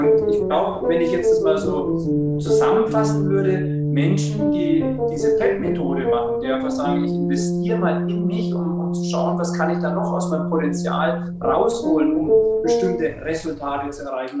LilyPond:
\new Staff \with { instrumentName = "tuba" } { \time 4/4 \tempo 4 = 147 a8 gis8 fis4 b4 a8 g8 | fis8 e8 d4 a4 d4~ | d2~ d8. d'4 c'16~ | c'16 ais8 a8 g8 f4 ais4 c'16~ |
c'8. f2.~ f16~ | f1~ | f1 | ais4 dis'4 a4 ais4 | }